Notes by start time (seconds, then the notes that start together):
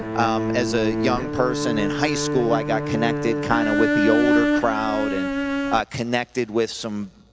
0.00 A2
1.21 D3
3.50 D4
4.62 C#4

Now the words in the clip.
um, as a young person in high school, I got connected kind of with the older crowd and uh, connected with some